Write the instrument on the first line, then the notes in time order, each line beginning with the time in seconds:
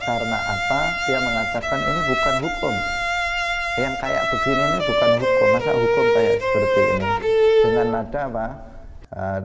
violin
0.00 F5
1.62 E5
2.43 F5
4.04 E5
4.80 D5
5.21 C5
5.59 A#4
6.39 C5
7.00 A#4
7.22 A4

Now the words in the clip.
karena apa dia mengatakan ini bukan hukum. Yang kayak begini ini bukan hukum. Masa hukum kayak seperti ini? Dengan nada apa? Uh,